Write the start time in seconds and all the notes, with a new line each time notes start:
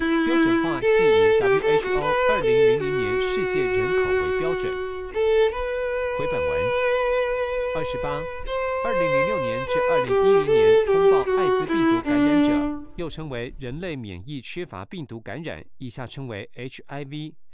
0.00 E4
0.81 A4
1.41 G4
1.62 A4
1.83 F#4
2.01 B4
2.41 A4
2.80 F#4
5.14 A4
5.52 B4
8.46 C5
9.67 B4
10.08 G4
10.46 A4
10.87 G4
11.26 F#4
11.68 E4
12.04 D4